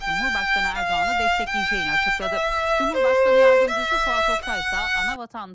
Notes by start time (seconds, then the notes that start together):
0.00 G5
0.74 F5
1.46 G5
2.21 E5
2.94 C5
3.67 E5
4.42 F#5